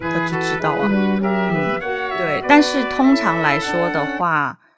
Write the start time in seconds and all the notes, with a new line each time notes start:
0.00 E3 E4 G#4 B4
0.29 F#4 A4
0.58 E4 G#4 B4
0.91 D4 F#4
1.18 C#4 G4 A#4 E5
1.53 B3 B4
1.80 A#3 F#4 C#5 F#5
2.10 F#3 E5
2.42 B3 B4 D5
3.02 C#4 E4 A4 E5
3.61 D4 F#5
3.93 C#4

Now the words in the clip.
他就知道啊。嗯嗯，对。但是通常来说的话，